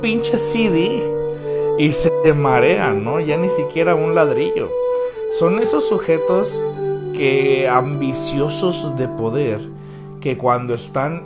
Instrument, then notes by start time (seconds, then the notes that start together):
horn
0.00 A#4
1.41 A4
1.89 B4
2.35 A4
2.80 G4
3.04 A4
3.27 B4
3.74 A4
4.66 B4
5.13 A4
6.05 B4
6.51 A4
6.76 G4
6.98 F#4
7.90 E4